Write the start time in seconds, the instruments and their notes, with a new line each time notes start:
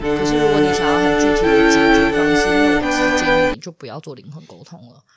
0.00 cello D3, viola D4, violin A4 F#5
0.73 cello D4
1.42 cello C#4, viola E4, violin G5
2.11 cello D4, viola D4, violin F#5
2.80 cello B3, violin B4 G5